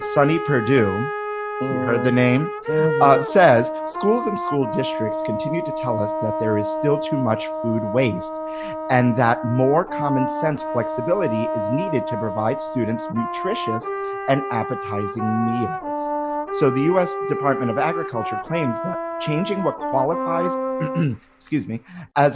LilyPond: \new Staff \with { instrumentName = "trombone" } { \time 4/4 \tempo 4 = 91 gis'1 | ais'4 dis'4 f'4 dis'4~ | dis'1~ | dis'2. d'4 |
dis'1 | f'4 g'2 fis'4 | d'4 g'2~ g'8 fis'8 | e'2 d'8 c'4. | }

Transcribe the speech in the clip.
Sonny Perdue, you heard the name, Mhm. uh, says schools and school districts continue to tell us that there is still too much food waste and that more common sense flexibility is needed to provide students nutritious and appetizing meals. So the US Department of Agriculture claims that changing what qualifies excuse me as